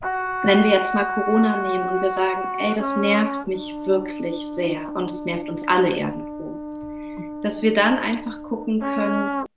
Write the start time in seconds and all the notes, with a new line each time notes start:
0.03 F#4
2.78 C#4
3.46 D4
8.80 C#4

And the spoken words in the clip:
wenn wir jetzt mal Corona nehmen und wir sagen, ey, das nervt mich wirklich sehr und es nervt uns alle irgendwo, dass wir dann einfach gucken können,